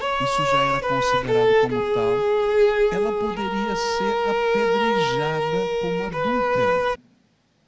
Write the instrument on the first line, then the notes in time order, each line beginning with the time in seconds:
violin
0.00 C#5
0.81 B4
1.27 A4
1.69 G#4
3.36 A#4
6.13 B4